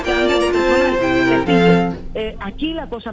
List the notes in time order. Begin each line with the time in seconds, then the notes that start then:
0.00 A#3 F4 D5 G5
0.28 A5
0.40 A#5
0.52 C4 C5 A5
0.99 C3 E4 G5
1.24 A#4
1.45 F3 C4 A4 F5